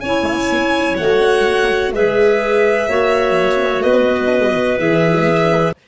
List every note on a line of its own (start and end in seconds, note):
0.00 0.97 C#4
0.00 1.00 E4
0.00 1.92 C#5
0.00 0.95 G#5
0.96 1.92 A3
0.96 1.94 F#4
0.96 1.91 F#5
1.92 2.87 G#3
1.92 2.88 G#4
1.92 2.88 B4
1.92 3.82 E5
2.88 3.83 A#3
2.88 4.78 F#4
2.88 3.83 C#5
3.82 4.78 B3
3.82 5.73 B4
3.82 4.77 D#5
4.78 5.73 E3
4.78 5.73 G#4
4.78 5.73 E5